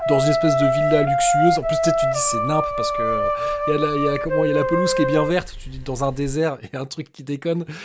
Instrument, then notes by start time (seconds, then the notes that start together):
flute
0.00 E5
1.04 F5
1.62 E5
2.13 D5
4.28 C5